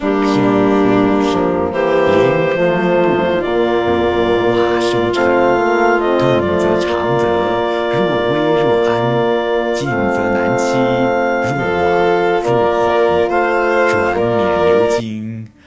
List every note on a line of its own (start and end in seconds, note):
0.00 1.29 G3
0.00 2.56 A#3
0.00 1.70 D4
0.00 1.71 G4
1.31 1.71 F3
1.71 2.57 E3
1.71 2.59 G4
1.71 3.41 C5
2.56 3.42 F3
2.56 3.41 A3
2.56 11.58 F4
3.41 5.14 A#2
3.41 5.15 A#3
3.41 5.13 D5
5.14 6.42 A3
5.14 5.58 C4
5.14 5.99 F5
5.58 6.01 A#3
5.99 6.44 C4
5.99 6.40 D#5
6.40 6.87 F3
6.40 6.84 A3
6.40 9.83 D5
6.84 9.84 A#3
6.84 9.87 A#3
9.84 11.55 A3
9.84 11.56 C4
9.84 12.41 F5
11.55 12.41 F3
11.55 15.00 F4
11.55 12.44 A4
12.41 13.27 A#3
12.41 13.29 A#4
12.41 13.28 D5
13.29 14.13 A3
13.29 14.14 C5
13.29 14.16 F5
14.13 14.98 A#3
14.13 15.00 A#4
14.13 15.00 D5